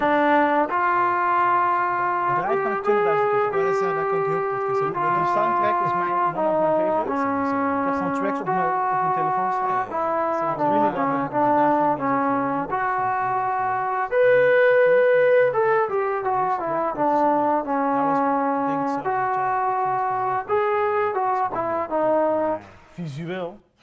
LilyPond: \new Staff \with { instrumentName = "trombone" } { \time 4/4 \tempo 4 = 85 d'4 f'2~ f'8 g'8 | gis'4 g'2 f'4~ | f'4 dis'4 cis'2 | fis'2 e'4 d'8 cis'8 |
d'4 cis'4 fis'2 | b'2 a'8 g'8 fis'8 e'8 | d'4 cis'2 fis'4~ | fis'4 gis'4 fis'8 e'8 dis'4 | }